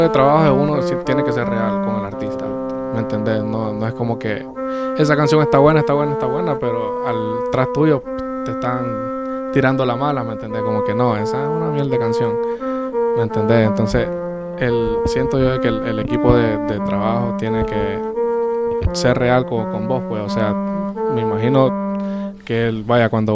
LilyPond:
\new Staff \with { instrumentName = "bassoon" } { \time 4/4 \tempo 4 = 86 a8 g8 f8 d8 g4 c4~ | c2~ c8 c'4 ais8~ | ais8 a4 b2 c'8~ | c'2. b4 |
a4 ais4 c'8 ais8 a8 g8 | f4 ais4 c'4 d'4 | g4 a4 ais4 f4 | fis4 g4 a4 g4 | }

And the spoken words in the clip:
de trabajo de uno tiene que ser real con el artista. Correcto. ¿Me entendés? No, no es como que esa canción está buena, está buena, está buena, pero al tras tuyo te están tirando la mala, ¿me entendés? Como que no, esa es una miel de canción. ¿Me entendés? Entonces, el, siento yo de que el, el equipo de, de trabajo tiene que ser real con, con vos, pues. O sea, me imagino que él, vaya, cuando